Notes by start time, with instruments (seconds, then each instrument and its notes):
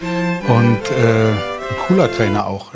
0.00 cello F3, viola E4, violin C5 A5
0.40 cello G3, viola D4, violin B4 G5
0.78 cello A3, viola A4, violin C5 F5
1.20 cello B3, viola G4, violin D5
1.57 violin C5 E5
1.64 cello C4
1.83 cello B3
1.98 cello A3, viola F4, violin F5
2.21 violin B4